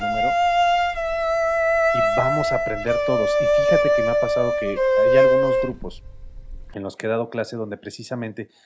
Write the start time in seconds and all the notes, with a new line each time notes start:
0.00 F5
0.94 E5
2.87 D5
4.75 C5